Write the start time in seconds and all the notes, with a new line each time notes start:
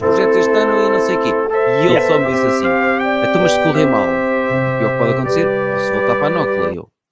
0.00 A3 C4 E4 A4
1.49 A4 C5 E5
1.88 B3
2.23 C4 G4
2.63 F5
2.99 D5 G5
3.39 B3
3.74 C4 C5 E5
4.49 C3
5.24 G3 B4 D5